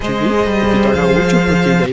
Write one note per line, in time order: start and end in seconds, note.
0.00 0.46 G#3
0.00 1.86 G#4
0.00 1.86 C5
0.00 0.93 D#5
0.46 0.93 G3
0.93 1.86 F3
0.93 1.86 F5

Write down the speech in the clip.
TV, o que torna útil, porque daí